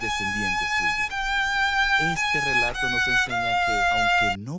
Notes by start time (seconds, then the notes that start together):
0.00 G#5
1.10 G5
2.16 G#5
2.74 F#5
3.29 F5